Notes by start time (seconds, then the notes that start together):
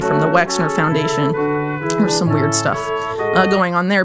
0.00 F#3 A3 C#4 F#4
0.45 C#4 F#4 A4
0.64 G#4
0.89 C#3 E4 A4
1.32 D3 F#4 B4
1.80 E3 E4 G#4
2.05 D4
2.23 A2 C#4 E4 A4
2.69 A3 E4 A4 C#5
3.17 G#3 F#4 D#5
3.38 F#3